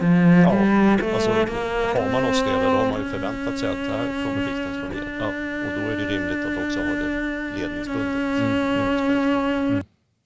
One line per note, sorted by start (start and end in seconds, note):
0.00 0.49 F3
0.49 0.98 G3
1.00 1.47 A3
1.47 1.96 A#3
1.96 2.93 C4
2.93 4.90 C#4
4.93 7.87 D4
7.87 9.81 C#4